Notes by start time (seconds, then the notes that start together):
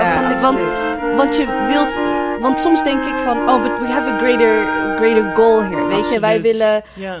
0.00 F3 C4 A4 F5
0.49 A3 F4 C5
0.76 D#4
0.96 A#3 D4 A#4
1.44 C4 D#4 G5
1.88 F4 G#5
1.94 D4
2.40 D#4 G5
2.86 C4 C5 G#5
3.31 D4 F4 A#4
3.79 D#4 G5
4.77 D#3
5.22 D#4
5.46 G#5
5.69 D4 F4 A#5